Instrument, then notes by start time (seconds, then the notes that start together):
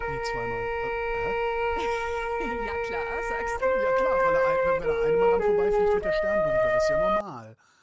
flute
0.00 A#4
3.60 C5
4.83 A#4
5.39 G#4
6.02 D#5